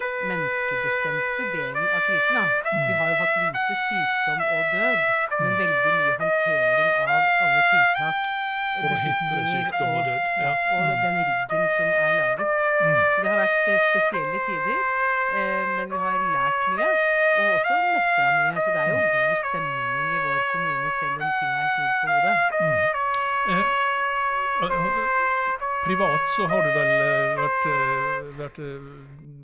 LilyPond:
\new Staff \with { instrumentName = "trumpet" } { \time 4/4 \tempo 4 = 68 b'2 d''4 e''4 | fis''4 e''4 d''4 dis''4 | f''4 g''2 f''4~ | f''4 dis''4 d''4 dis''4 |
c''2 cis''4 dis''4 | f''4 dis''4 cis''2 | fis''4 f''8 dis''8 cis''2 | c''4 cis''4 dis''4 c''4 | }